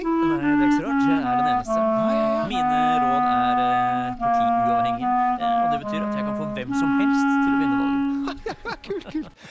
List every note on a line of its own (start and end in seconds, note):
0.00 0.39 E4
0.39 0.81 D4
0.85 1.20 C#4
1.20 1.62 B3
1.64 2.47 A3
2.50 4.16 B3
4.17 4.98 A#3
4.98 5.37 B3
5.37 5.79 A#3
5.79 6.62 G#3
6.67 8.34 C#4